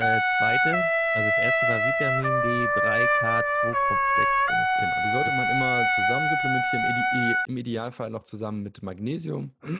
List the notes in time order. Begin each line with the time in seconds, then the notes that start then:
0.00 F#5
0.72 E5
2.23 D5
3.73 C#5
4.47 F#5